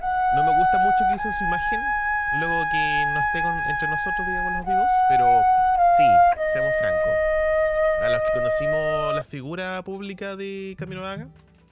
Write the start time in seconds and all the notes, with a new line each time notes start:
0.00 F#5
1.16 G#5
4.63 F#5
5.76 F5
6.36 D#5